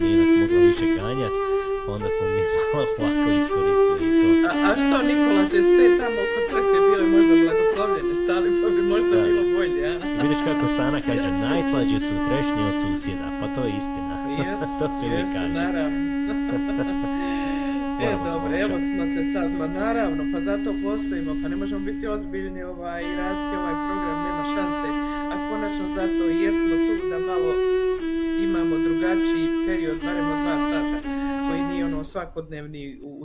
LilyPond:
\new Staff \with { instrumentName = "viola" } { \time 4/4 \tempo 4 = 60 e'8 f'16 e'16 g'4 a'4 d'8 g'8 | e'8 d'16 cis'16 d'8 f'8 ais'8 g'8 e'8 a'16 g'16 | f'2 d'4 cis'4 | d'4 cis'2.~ |
cis'1~ | cis'2. d'4~ | d'2 e'4 fis'4 | e'2 d'4 cis'4 | }